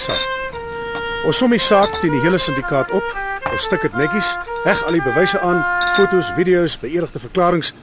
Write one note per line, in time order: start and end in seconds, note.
0.00 0.52 C5
0.52 1.57 A#4
1.57 1.82 C5
1.82 2.07 A4
2.07 2.33 A#4
2.36 2.61 C5
2.61 2.87 F4
2.88 3.13 A#4
3.13 3.39 G4
3.41 3.62 C5
3.62 3.88 A4
3.92 4.44 F4
4.46 4.97 A#4
4.97 5.47 G4
5.47 6.51 F4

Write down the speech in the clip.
sal. Ons som die saak teen die hele syndikaat op. Ons stik dit netjies, heg al die bewyse aan, fotos, video's, beëdigde verklaringe,